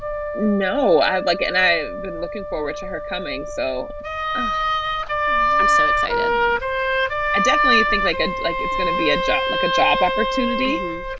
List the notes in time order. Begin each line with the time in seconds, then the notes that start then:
0.00 D5
4.03 D#5
5.08 D5
6.08 A#4
6.60 C5
7.09 D5
8.12 C5